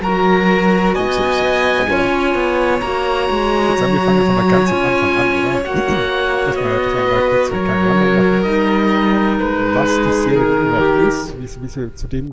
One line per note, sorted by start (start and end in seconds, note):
0.00 0.93 F#3
0.00 1.86 F#4
0.00 0.95 A#4
0.00 0.95 A#5
0.93 1.87 B3
0.93 1.88 D#5
0.93 2.80 G#5
1.86 2.34 C#4
1.86 2.80 F4
1.86 7.06 C#5
2.34 2.81 B3
2.80 3.29 A#3
2.80 4.67 F#4
2.80 4.66 A#5
3.30 3.77 G#3
3.77 4.71 F#3
4.66 5.64 C#4
4.66 5.61 F4
4.66 5.60 G#5
5.63 6.55 A#3
5.63 8.44 F#4
5.63 6.55 F#5
6.55 7.48 B3
6.55 7.49 D#5
7.06 7.49 B4
7.49 8.45 F#3
7.49 9.83 A#4
7.49 8.42 C#5
8.42 9.39 G3
8.42 11.25 D#4
8.42 9.36 D#5
9.38 10.33 G#3
9.38 10.32 B4
9.86 10.78 G#4
10.33 11.26 D#3
10.33 11.28 A#4
10.78 11.24 G4